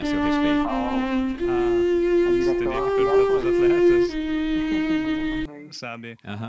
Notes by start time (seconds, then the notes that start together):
0.02 D4
0.68 C4
1.39 F4
2.73 G4
3.42 F4
4.09 D#4